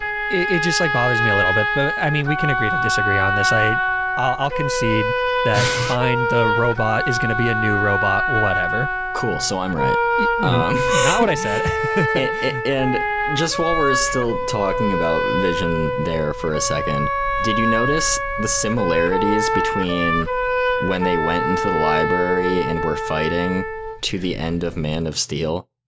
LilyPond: \new Staff \with { instrumentName = "oboe" } { \time 4/4 \tempo 4 = 80 gis'2. fis'4~ | fis'2 b'2 | ais'4 fis'2.~ | fis'4 ais'4 b'4 a'4~ |
a'4 gis'4 cis''4 b'4~ | b'2 cis''2~ | cis''4 b'8 a'4 d''8 b'4 | a'1 | }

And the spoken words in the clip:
it, it just like bothers me a little bit. But I mean, we can agree to disagree on this. I I'll, I'll concede that find the robot is going to be a new robot, whatever. Cool. So I'm right. Um, Not what I said. and, and just while we're still talking about Vision there for a second, did you notice the similarities between when they went into the library and were fighting to the end of Man of Steel?